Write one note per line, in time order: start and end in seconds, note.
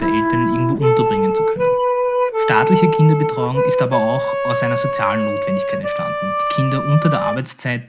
0.00 0.77 E4
0.80 1.56 A4
1.56 2.31 B4
2.31 3.48 A4
3.53 3.89 B4
3.89 5.82 C#5
5.82 7.38 D5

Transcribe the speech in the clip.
der Eltern irgendwo unterbringen zu können. Staatliche Kinderbetreuung ist aber auch aus einer sozialen Notwendigkeit entstanden, die Kinder unter der Arbeitszeit